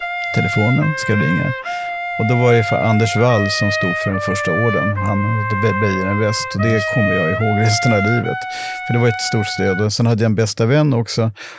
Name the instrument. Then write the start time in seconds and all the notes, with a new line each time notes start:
trumpet
0.00 F5
0.81 C5
1.64 F5
3.28 D#5
4.12 D5
4.95 C5
6.58 D#5
7.40 F5
8.23 F#5